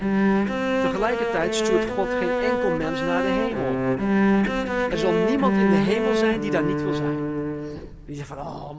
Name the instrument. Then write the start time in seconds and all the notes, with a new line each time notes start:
cello
0.00 G3
0.48 C4
0.95 A#3
1.41 A3
1.88 B3
2.81 C4
3.54 C3
3.98 G3
4.47 C4
4.66 B3
4.92 A3
5.40 G3
5.86 A3
6.35 D3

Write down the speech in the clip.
Tegelijkertijd stuurt God geen enkel mens naar de hemel. Er zal niemand in de hemel zijn die daar niet wil zijn. Die zegt van, oh